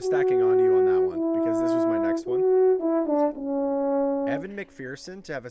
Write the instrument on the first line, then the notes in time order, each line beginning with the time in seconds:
horn
0.00 F#4
1.11 E4
2.25 F#4
2.79 E4
3.06 D4
3.34 C#4